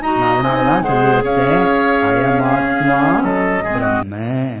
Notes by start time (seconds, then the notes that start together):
0.00 D#4 F#4 D#5 A#5
0.42 C4 D#4 G#5
0.81 G#3 G#4 C5 F#5
1.22 C#4 C#5 F5
2.42 C#4 G#4
2.84 C#3
3.22 F#3 A4 D#5
3.63 G#3 C4 G#4
3.81 F#4